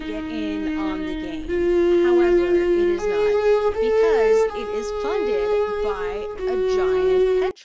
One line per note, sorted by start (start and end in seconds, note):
0.00 1.48 D#4
1.48 2.98 F4
2.98 3.73 G#4
3.74 4.49 A4
4.49 6.36 G#4
6.39 7.51 F#4